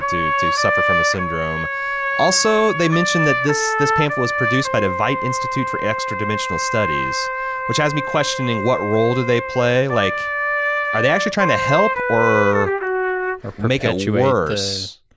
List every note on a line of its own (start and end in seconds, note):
0.00 0.57 C#5
0.57 1.15 D5
1.17 2.91 C#5
2.91 3.48 D5
3.48 4.06 A4
4.08 4.64 D5
4.64 9.88 C5
9.89 11.35 D5
11.39 11.95 C5
11.95 12.53 B4
12.53 12.65 A4
12.65 12.80 G4
12.81 13.39 F#4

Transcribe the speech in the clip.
to, to suffer from a syndrome. Also, they mentioned that this this pamphlet was produced by the Veidt Institute for Extra Dimensional Studies, which has me questioning what role do they play? Like, are they actually trying to help or or make it worse